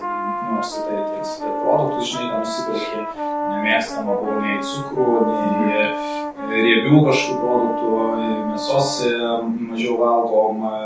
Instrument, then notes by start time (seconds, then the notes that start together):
trombone
0.00 F4
0.70 D#4
1.38 D4
2.11 E4
3.14 D4
3.88 C#4
4.04 B3
4.24 C#4
4.94 D4
6.34 C#4
7.03 D4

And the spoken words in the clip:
nu, apskritai, tiek, produktus, žinai, ką nusipirkė, nemėgstama buvo nei cukrų, nei mm. Riebių kažkokių produktų, mėsos mažiau valgom,